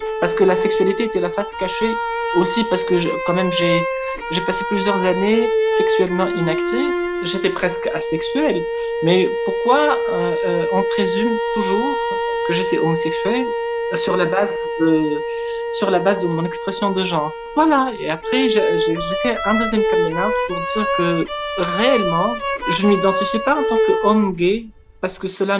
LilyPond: \new Staff \with { instrumentName = "violin" } { \time 4/4 \tempo 4 = 79 a'2 ais'2 | c''4. ais'4. a'4 | f'2 ais'2~ | ais'1~ |
ais'1~ | ais'1 | a'4 d''8 e''8 a'8 b'8 cis''4 | d''4. cis''16 b'16 cis''4 a'4 | }